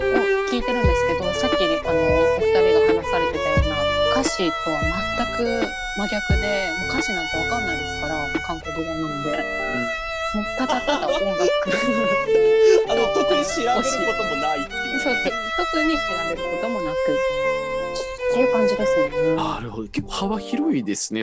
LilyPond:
\new Staff \with { instrumentName = "violin" } { \time 4/4 \tempo 4 = 99 g'4 b'4 d''4 b'4 | a'4 b'8 cis''8 d''4 e''4~ | e''4 fis''2.~ | fis''2~ fis''16 e''4.~ e''16~ |
e''2~ e''16 d''4 cis''8.~ | cis''16 a'4 d''4 e''4.~ e''16~ | e''16 fis''4 e''4.~ e''16 c''4~ | c''2 b'4 c''8 b'8 | }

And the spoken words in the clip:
を聞いてるんですけどさっきあのお二人が話されてたような歌詞とは全く真逆でもう歌詞なんてわかんないですから韓国語なので。うん。ただただ音楽。あの特に調べることもないっていう、ね。そう特に調べることもなくっていう感じですね。なるほど。結構幅広いですね。